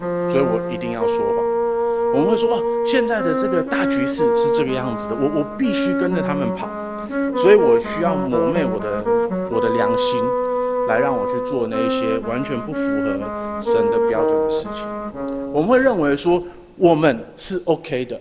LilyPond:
\new Staff \with { instrumentName = "bassoon" } { \time 4/4 \tempo 4 = 123 f2 ais2~ | ais2~ ais8 c'4 cis'8~ | cis'8 ais4 gis2 cis'8~ | cis'8 fis4 gis4 cis'8 b8 ais8 |
gis8 fis8 e8 fis8 gis8 ais8 fis8 b8~ | b1 | c'4 gis4 cis'4 gis4 | ais4 dis4 gis4 cis4 | }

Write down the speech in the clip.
所以我一定要说谎。我们会说，哦，现在的这个大局势是这个样子的，我我必须跟着他们跑，所以我需要抹灭我的。我的良心，来让我去做那一些完全不符合神的标准的事情。我们会认为说 我们是 OK 的，